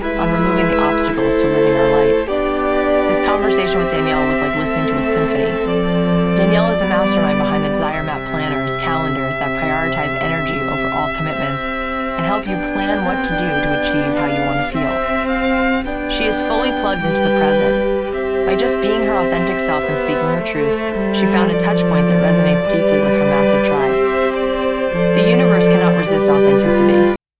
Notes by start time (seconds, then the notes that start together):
0.00 G#3 E4 B4 E5
1.16 A3 A4 C5
2.27 B3 D4 G4 D5
3.39 C4 E5
4.54 A3 A4
5.65 F3 D5
6.78 G3 B3 G4
7.92 C3 C4 E5
11.32 C4
12.45 B3 D4 G5
13.03 C4
13.30 D4
14.15 F5
14.70 C4 E5
15.27 F5
15.84 B3 D4 G5
16.98 G3 G4 B4
18.12 C4 C5 E5
19.81 B3
20.38 A3 A4
20.94 G3
21.51 F3 D5
22.65 G3 G4 B4
23.76 C4 C5 E5
24.34 D5
24.92 F3 A4
26.05 G3 G4 B4
26.63 F4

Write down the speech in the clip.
on removing the obstacles to living our light. This conversation with Danielle was like listening to a symphony. Danielle is the mastermind behind the Desire Map planners, calendars that prioritize energy over all commitments and help you plan what to do to achieve how you want to feel. She is fully plugged into the present. By just being her authentic self and speaking her truth, she found a touchpoint that resonates deeply with her massive tribe. The universe cannot resist authenticity.